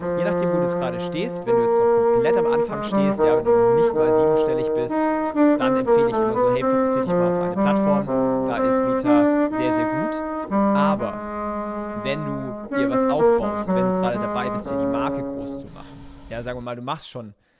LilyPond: \new Staff \with { instrumentName = "bassoon" } { \time 4/4 \tempo 4 = 123 f2. ais4~ | ais4. gis8 g8 dis8 ais4 | dis2 dis'4 d'8 c'8 | ais8 a8 b8 c'4 f4 g8~ |
g8 c4 c'4 d'4 dis'8~ | dis'4. g4 gis4.~ | gis2 cis'8 c'8 ais8 gis8 | fis4 gis4 cis2 | }